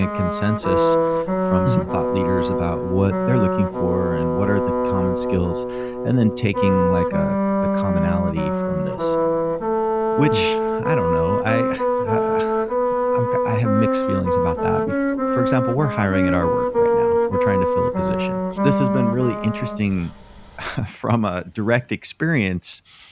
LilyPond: \new Staff \with { instrumentName = "bassoon" } { \time 4/4 \tempo 4 = 97 gis4 e4 fis4 b,4~ | b,4 fis4 b,2~ | b,2~ b,8 b4 g8~ | g4. fis4 e4 a8~ |
a4. b4 c'8 b8 a8~ | a8 b4. c'4 b8 a8 | cis'8 c'4 gis8 cis'8 b8 ais4 | b4 fis4 g4 gis4 | }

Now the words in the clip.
a consensus from mm-hmm. some thought leaders about what they're looking for and what are the common skills, and then taking like a the commonality from this. Which mm. I don't know. I, I I'm, I have mixed feelings about that. For example, we're hiring at our work right now. We're trying to fill a position. This has been really interesting from a direct experience